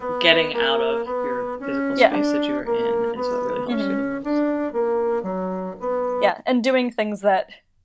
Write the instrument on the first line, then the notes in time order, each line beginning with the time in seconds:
bassoon
0.00 B3
0.53 A#3
1.05 B3
1.60 C#4
2.10 D4
2.65 A#3
3.15 B3
3.68 C#4
4.24 D4
4.72 A#3
5.22 F#3
5.79 B3